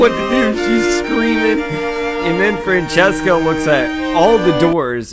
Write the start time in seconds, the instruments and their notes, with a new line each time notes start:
0.00 cello C4, viola G4, violin C5 D#5
0.52 cello D4, viola F4, violin A#4 F5
1.03 viola D#4, cello D#4, violin G5
1.57 cello A#3, viola D4, violin F5
2.64 cello D#3, viola D#4, violin G5
3.69 cello D#4
3.97 violin C5
4.22 cello B3, viola D4, violin D5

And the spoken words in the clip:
what to do. She's screaming, and then Francesca looks at all the doors